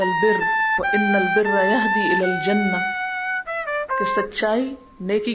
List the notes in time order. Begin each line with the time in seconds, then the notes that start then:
0.00 A#5
0.40 A5
0.82 G5
1.44 A5
2.22 F#5
3.46 E5
3.66 D5
3.89 C5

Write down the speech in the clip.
البر و ان البر دی الجن کہ سچائی نیکی